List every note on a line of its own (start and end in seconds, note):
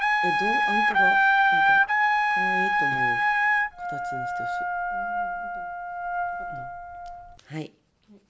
0.00 0.92 G#5
0.94 1.86 G5
1.87 3.70 G#5
3.70 7.38 F5